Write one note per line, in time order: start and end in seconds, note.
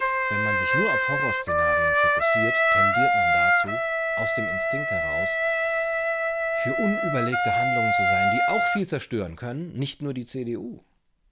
0.00 1.46 C5
1.47 2.20 D5
2.20 2.92 E5
2.92 3.66 F5
3.67 7.31 E5
7.31 8.78 F5